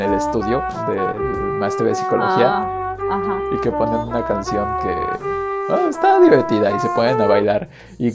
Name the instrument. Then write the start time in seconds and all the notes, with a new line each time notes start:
trombone
0.00 D4
0.40 F#4
0.74 E4
0.97 F#4
1.16 G4
1.89 F#4
2.98 G4
3.69 D4
4.09 E4
4.45 F#4
5.20 G4
5.93 E4
6.69 F4
7.05 A4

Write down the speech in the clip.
el estudio del maestro de psicología. Ah, ajá. Y que ponen una canción que oh, está divertida y se ponen a bailar y